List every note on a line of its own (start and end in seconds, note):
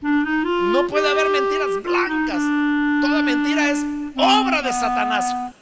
0.02 0.24 D4
0.24 0.44 D#4
0.44 0.89 F4
0.91 1.83 G4
1.83 2.06 F4
2.06 2.29 D#4
2.29 4.12 D4
4.13 4.59 C4
4.60 5.52 B3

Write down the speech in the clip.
no puede haber mentiras blancas. Toda mentira es obra de Satanás.